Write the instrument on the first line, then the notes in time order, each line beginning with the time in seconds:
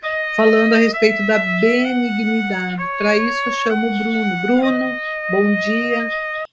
trumpet
0.03 D#5
0.93 E5
1.84 F#5
2.77 C#5
3.69 F#5
4.62 D#5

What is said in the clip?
falando a respeito da benignidade. Para isso, eu chamo o Bruno. Bruno, bom dia.